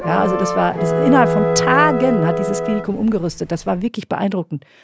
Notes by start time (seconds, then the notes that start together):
0.00 F3 F4 A4 D5
0.74 E3 B3 G#4 E5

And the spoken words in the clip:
Ja, also das war, das innerhalb von Tagen hat dieses Klinikum umgerüstet. Das war wirklich beeindruckend.